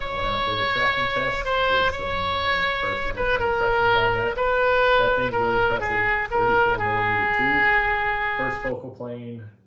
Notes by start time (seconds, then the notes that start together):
0.00 C#5
1.45 C5
1.92 C#5
3.16 B4
3.39 A#4
4.36 B4
5.31 A#4
5.80 G#4
6.30 A#4
6.78 G#4